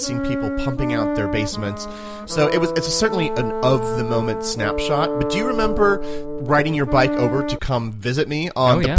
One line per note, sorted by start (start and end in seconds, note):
0.00 0.76 C#4
0.76 1.52 D4
1.52 2.28 G#3
2.28 3.04 E3
3.04 4.55 A3
4.55 6.83 D3
6.85 7.59 D4